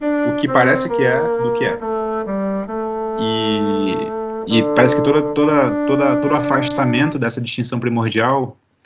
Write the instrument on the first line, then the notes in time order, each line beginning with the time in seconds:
bassoon
0.00 D4
0.47 C4
0.88 A#3
1.80 A3
2.26 G3
2.66 A3
4.48 D3
5.36 D4